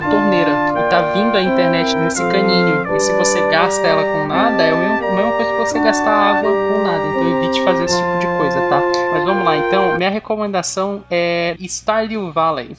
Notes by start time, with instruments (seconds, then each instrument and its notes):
0.00 tuba D4, trombone F4, horn D5, trumpet A5
0.74 tuba A#3, trumpet G5
1.43 tuba C4, trombone E4, horn C5
1.78 horn A#4
2.15 tuba F3, trombone C4, horn A4, trumpet F5
2.84 tuba G3, trombone D4, horn B4, trumpet D5
3.56 trombone G4, horn D5, trumpet A#5
4.30 tuba C4, horn D#5, trumpet A5
4.99 tuba A#3, horn D5, trumpet A#5
5.71 tuba D4, trombone F#4, trumpet A5
6.41 tuba G3, trombone G4, trumpet A#5
7.13 tuba C4, horn C5
7.86 tuba F3, trombone F4, trumpet A5
8.56 tuba F4
9.27 horn A#4, trumpet G5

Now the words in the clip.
torneira e tá vindo a internet nesse caninho. E se você gasta ela com nada, é a mesma coisa que você gastar água com nada. Então evite fazer esse tipo de coisa, tá? Mas vamos lá, então, minha recomendação é Stardew Valley.